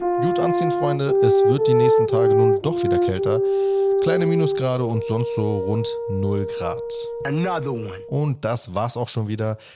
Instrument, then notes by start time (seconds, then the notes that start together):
horn
0.00 F4
1.06 G4
1.57 A4
2.08 G4
2.62 F4
3.15 G4
4.72 A#4